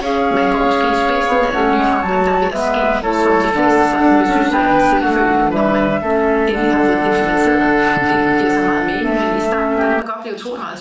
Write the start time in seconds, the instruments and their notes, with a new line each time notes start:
0.00 bassoon C#4, clarinet G#4, oboe C#5, flute F5
1.27 bassoon B3
1.51 bassoon A3, clarinet C#4, flute F#5
1.76 bassoon G#3
2.01 bassoon F#3, clarinet F#4, flute A5
2.51 bassoon G#3, clarinet B3, oboe B4, flute E5
3.01 bassoon A3, clarinet E4, oboe A4, flute C#5
3.52 bassoon D3, clarinet D4, flute F#5
3.99 bassoon D4
4.27 bassoon C#4
4.50 bassoon B3, oboe B4, flute G5
5.00 bassoon A3, oboe F#4, flute F#5
5.50 bassoon G3, oboe B4, flute E5
6.01 bassoon A3, clarinet C#4, oboe A4
6.51 bassoon D3, clarinet D4, flute F#5
9.03 bassoon A3, flute E5
9.49 clarinet C#4
9.76 oboe G4